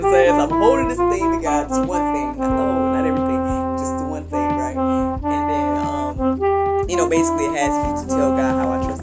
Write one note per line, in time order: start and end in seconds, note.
0.01 0.24 G4
0.24 0.48 D4
0.48 0.94 E4
0.94 1.17 F4
1.17 1.41 E4
1.42 1.65 D4
1.67 1.89 C4
1.89 2.35 D4
2.35 4.24 C4
4.29 4.72 D4
4.72 5.19 C4
5.19 6.14 D4
6.15 6.38 C4
6.38 6.85 G4
6.88 7.09 F4
7.09 7.56 E4
7.57 8.04 D4
8.04 8.98 C4